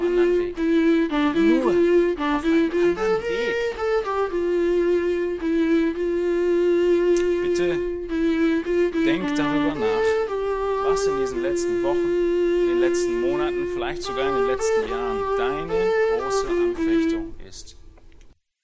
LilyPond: \new Staff \with { instrumentName = "viola" } { \time 4/4 \tempo 4 = 111 f'4 e'4 d'8 e'8 f'4 | d'8 e'8 f'8 a'8 ais'4 a'8 g'8 | f'2 e'4 f'4~ | f'2. e'4 |
f'8 e'8 d'4 a'4 g'4~ | g'4 f'2.~ | f'2 g'4 a'8 g'8~ | g'4 a'4 g'8 f'8 e'4 | }